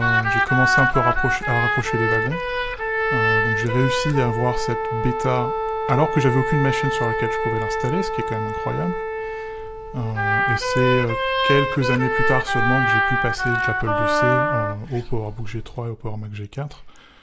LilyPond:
\new Staff \with { instrumentName = "oboe" } { \time 4/4 \tempo 4 = 130 fis'8 g'8 fis'4 e'8 fis'8 gis'4 | a'4 b'4 a'2 | b'4 a'2.~ | a'1~ |
a'1~ | a'2 g'4 b'4 | c''4. b'8 a'4 g'4~ | g'4 fis'4 d'2 | }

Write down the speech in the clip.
j'ai commencé un peu à, à raccrocher les wagons. donc j'ai réussi à avoir cette bêta alors que j'avais aucune machine sur laquelle je pouvais l'installer, ce qui est quand même incroyable. et c'est quelques années plus tard seulement que j'ai pu passer de l'Apple IIc euh, au PowerBook G3 et au PowerMac G4